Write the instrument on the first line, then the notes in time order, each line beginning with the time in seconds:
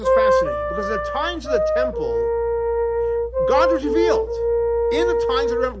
horn
0.02 C5
0.44 D5
1.44 D#5
1.93 A#4
3.32 C5
3.82 A4
4.26 A#4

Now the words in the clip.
is fascinating. Because at the times of the temple, God was revealed. In the times of